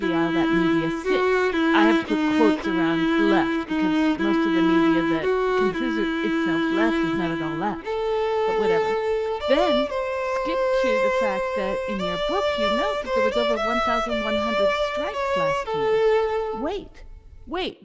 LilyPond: \new Staff \with { instrumentName = "violin" } { \time 4/4 \tempo 4 = 115 e'2 fis'4 e'4 | dis'4 e'2 dis'4 | e'2 fis'4 e'4~ | e'2. a'4~ |
a'2 d''4 c''4~ | c''2. d''4~ | d''4 c''8 d''8 e''4 d''4~ | d''4 cis''4 a'2 | }